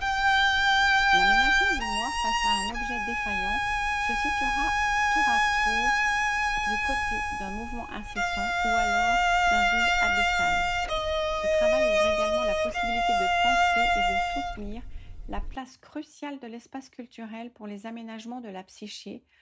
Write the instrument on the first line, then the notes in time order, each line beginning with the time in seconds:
violin
0.00 G5
1.80 A#5
2.74 G#5
8.15 F5
10.88 D#5
12.74 F5